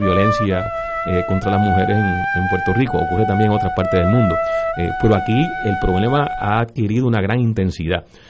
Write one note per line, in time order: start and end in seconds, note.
0.00 0.46 D5
0.49 1.42 E5
1.42 1.88 F#5
1.88 2.82 G5
2.84 3.78 F#5
3.78 4.72 E5
4.72 6.61 F#5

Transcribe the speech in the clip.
violencia contra las mujeres en, Puerto Rico. Ocurre también en otras partes del mundo. pero aquí el problema ha adquirido una gran intensidad.